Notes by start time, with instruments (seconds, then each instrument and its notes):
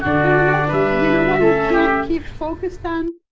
0.00 tuba D3, viola D4, oboe F#4, trumpet D5
0.67 tuba G3, oboe B4, trumpet E5
1.40 tuba A3, viola C#4, oboe A4
1.72 oboe G4